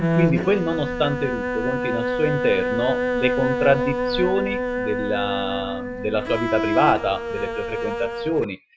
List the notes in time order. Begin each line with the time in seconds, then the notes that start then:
0.00 E3
0.43 B3
6.25 E4
6.96 A#3